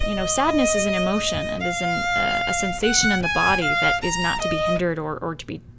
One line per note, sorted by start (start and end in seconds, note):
0.00 1.60 D#5
1.60 2.80 F5
2.82 3.22 F#5
3.22 3.61 G#5
3.61 4.01 F5
4.01 4.39 A#5
4.39 4.79 D#5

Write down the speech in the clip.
You know, sadness is an emotion and is an, uh, a sensation in the body that is not to be hindered or, or to be